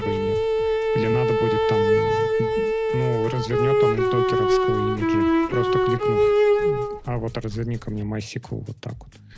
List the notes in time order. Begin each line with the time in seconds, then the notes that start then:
0.00 A4
3.50 G#4
3.97 F#4
5.00 E4
5.50 F#4
5.99 G#4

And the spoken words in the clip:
бы и нет? Или надо будет там, ну, развернет он из докеровского имиджа, просто кликнув, а вот разверни ко мне MySQL вот так вот,